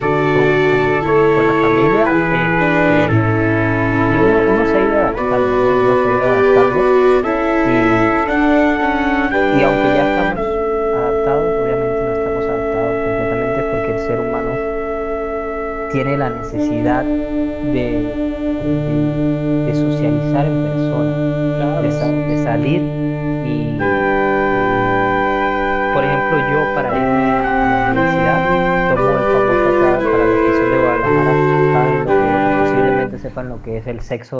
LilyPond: <<
  \new Staff \with { instrumentName = "trumpet" } { \time 4/4 \tempo 4 = 58 d''4 cis''4 b'4 a'4~ | a'4 d''2 e''4 | fis''4 g''4 e''2~ | e''1 |
fis''1~ | fis''2. g''4~ | g''2 e''8 fis''8 g''4 | d''4 c''2 b'4 | }
  \new Staff \with { instrumentName = "flute" } { \time 4/4 a'2 gis'4 e'4~ | e'4 b'2 a'4~ | a'4 b'4 a'2~ | a'1~ |
a'1~ | a'2. b'4~ | b'2 g'4 c''4 | b'2 a'4 g'4 | }
  \new Staff \with { instrumentName = "viola" } { \time 4/4 fis'4 e'4. d'8 cis'4~ | cis'4 fis'4 g'8 fis'8 e'4 | d'8 cis'8 d'4 cis'2~ | cis'1 |
d'1~ | d'1~ | d'2 c'2 | g'8 f'8 e'4 fis'4 d'4 | }
  \new Staff \with { instrumentName = "tuba" } { \time 4/4 d4 a4 e4 a,4 | a4 b2 cis'4 | d'4 g4 a2~ | a1 |
d'2 d2~ | d2. g4~ | g2 c'4 e8 f8 | g4 a4 d4 g4 | }
>>